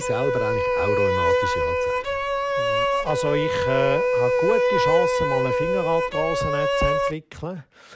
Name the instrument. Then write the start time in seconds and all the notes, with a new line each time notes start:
violin
0.00 B4
2.04 C#5
3.06 B4
6.11 C#5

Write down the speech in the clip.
selber eigentlich auch rheumatische Anzeichen? Also ich äh, habe gute Chancen, mal eine Fingerarthrose zu entwickeln,